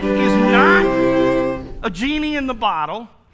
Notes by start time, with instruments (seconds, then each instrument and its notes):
0.00 cello G3, viola D4, violin G4 B4
0.77 cello C3, viola E4, violin C5